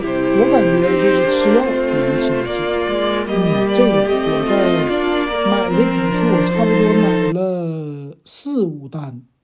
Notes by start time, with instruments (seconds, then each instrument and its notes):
0.00 cello C3, viola E4, violin G4 C5
0.82 cello C4, viola D#4
1.24 cello A#3, viola D4
1.64 cello A3, viola C4, violin F4
2.45 cello A#3, viola A#3, violin D5
2.88 cello G#3
3.26 cello G3, violin G4 D#5
3.68 violin D5
4.05 cello A3, viola C4, violin D#5
4.46 violin F4
4.89 cello A#3, viola D4, violin D5
5.28 viola A#3, violin A#4
5.69 cello F3, viola C4, violin C5
6.11 viola D4
6.53 viola D#4, violin A4